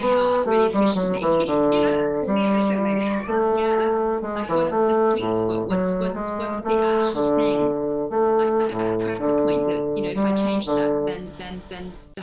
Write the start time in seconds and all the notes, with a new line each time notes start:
0.00 B3
0.44 A3
0.73 G3
0.94 F#3
1.21 E3
1.46 D3
2.26 G3
3.27 A3
4.21 G#3
4.48 E3
4.70 A3
5.18 A2
5.69 F#3
6.13 G#3
6.63 A3
7.13 D3
8.09 A3
8.70 A2
9.18 D3
10.14 G3
10.65 D3